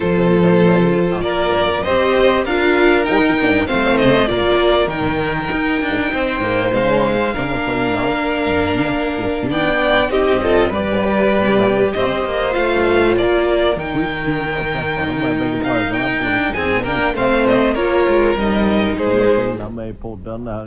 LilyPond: <<
  \new Staff \with { instrumentName = "violin" } { \time 4/4 \tempo 4 = 98 c''2 d''4 dis''4 | f''4 g''4 f''8 dis''8 d''4 | g''2. f''4~ | f''2.~ f''8 g''8~ |
g''8 dis''4 d''2 dis''8~ | dis''8 f''4 d''4 g''4.~ | g''4. f''8 g''4 gis''8 g''8 | f''8 dis''8 cis''4 dis''4 c''4 | }
  \new Staff \with { instrumentName = "violin" } { \time 4/4 a'2 ais'4 c''4 | ais'2 c''4 ais'4~ | ais'2 c''2 | ais'2.~ ais'8 d''8~ |
d''8 g'8 a'8 b'2 c''8~ | c''4. ais'2~ ais'8~ | ais'2. gis'8 ais'8 | c''4 ais'2 gis'4 | }
  \new Staff \with { instrumentName = "viola" } { \time 4/4 f'2. g'4 | f'4 dis'8 d'8 c'4 f'4 | dis'1 | d'1~ |
d'8 dis'8 f'8 g'2~ g'8~ | g'8 f'2 dis'4.~ | dis'2.~ dis'8 d'8 | c'4 f'4 dis'2 | }
  \new Staff \with { instrumentName = "cello" } { \time 4/4 f2 ais4 c'4 | d'4 dis'4 a4 ais4 | dis4 dis'8 d'8 c'8 ais8 gis4 | ais2.~ ais8 b8~ |
b8 c'4 g2 c'8 | ais8 a4 ais4 dis4.~ | dis4. dis'4 d'8 c'8 ais8 | a4 ais8 gis8 g4 gis4 | }
>>